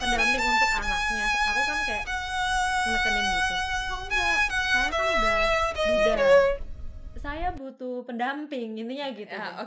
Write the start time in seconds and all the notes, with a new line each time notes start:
0.00 F#5
0.17 G#5
0.38 A5
0.82 G#5
2.06 F#5
4.09 G#5
4.49 F#5
4.91 E5
5.75 D#5
6.16 C#5